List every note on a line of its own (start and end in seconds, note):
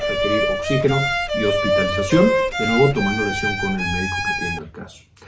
0.00 0.62 D5
0.62 0.83 D#5
0.88 1.28 F5
1.28 2.09 D5
2.09 2.51 C5
2.51 2.93 F5
2.95 3.77 G5
3.77 4.59 G#5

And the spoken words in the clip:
requerir oxígeno y hospitalización, de nuevo tomando lesión con el médico que atiende el caso.